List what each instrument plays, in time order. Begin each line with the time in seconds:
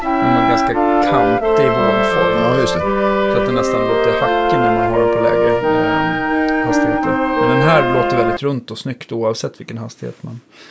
0.00 bassoon C#4, clarinet E4, oboe E5, flute G5
0.70 bassoon D4, clarinet F4, oboe A4, flute F5
1.05 clarinet G4, oboe B4
1.40 bassoon A3, clarinet A4, oboe C5, flute E5
1.77 bassoon G3
2.09 bassoon F3, flute D5
2.78 bassoon G3, clarinet G4, oboe B4
3.49 bassoon C4, oboe C5, flute D#5
3.87 bassoon A#3
4.18 bassoon A3, clarinet F4, flute F5
4.92 bassoon A#3, oboe A#4, flute D5
5.60 bassoon D#3, clarinet D#4, flute G5
6.30 bassoon D#4
6.67 bassoon D4
7.01 bassoon C4, oboe C5
7.34 bassoon A#3
7.69 bassoon G#3, clarinet F4, flute F5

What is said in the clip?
de har ganska kantig vågform. Ja, just det. Så att det nästan låter hackig när man har den på lägre eh, hastigheter. Men den här låter väldigt runt och snyggt oavsett vilken hastighet man